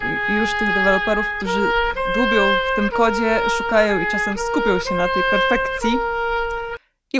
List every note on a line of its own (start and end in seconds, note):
0.00 1.45 G#4
1.45 1.94 A#4
1.95 2.91 C5
2.91 3.87 A#4
3.87 4.35 G#4
4.35 4.84 A#4
4.85 5.81 C5
5.81 6.77 A#4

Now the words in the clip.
już tych deweloperów, którzy dłubią w tym kodzie, szukają i czasem skupią się na tej perfekcji i